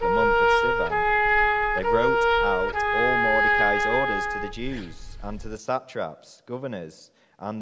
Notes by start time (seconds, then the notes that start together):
0.00 A#4
0.90 G#4
1.83 A#4
2.73 G#4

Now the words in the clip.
the month of Sivan. They wrote out all Mordecai's orders to the Jews and to the satraps, governors, and